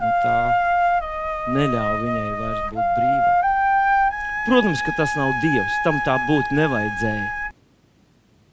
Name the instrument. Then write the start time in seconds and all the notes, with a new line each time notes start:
flute
0.00 F5
1.00 D#5
2.75 F5
3.42 G5
4.09 G#5